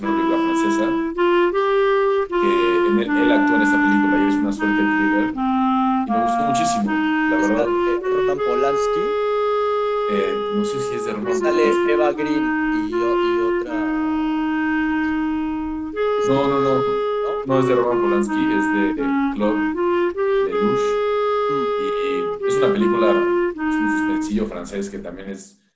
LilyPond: \new Staff \with { instrumentName = "clarinet" } { \time 4/4 \tempo 4 = 79 e'4. f'8 g'4 f'4 | d'2 dis'4 c'4 | ais4 dis'4 f'8 fis'8 gis'4~ | gis'2~ gis'8. fis'16 f'4 |
dis'4 f'4 dis'2~ | dis'4 gis'2 fis'8 f'8 | dis'4 cis'8 dis'8 f'8 g'8 gis'4~ | gis'4. g'8 f'4 dis'4 | }